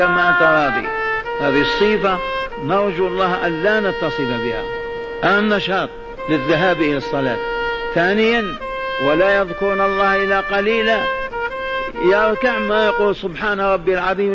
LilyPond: \new Staff \with { instrumentName = "oboe" } { \time 4/4 \tempo 4 = 146 f'4. g'8 a'4 ais'4~ | ais'4 c''4 ais'2~ | ais'1~ | ais'2. c''4~ |
c''4 ais'2. | dis''4 c''2 d''4~ | d''2 c''4. ais'8 | c''4 ais'4 c''4 ais'4 | }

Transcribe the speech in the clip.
ما أنت راضي هذه الصفة نرجو الله أن لا نتصف بها. النشاط للذهاب إلى الصلاة. ثانيا ولا يذكرون الله إلا قليلا. يركع ما يقول سبحان ربي العظيم